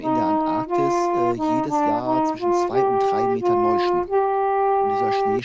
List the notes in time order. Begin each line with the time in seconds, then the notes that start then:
0.00 D#4
0.66 F4
1.35 D#4
1.67 D4
2.02 D#4
2.37 F4
2.70 G4
3.37 F4
4.07 G4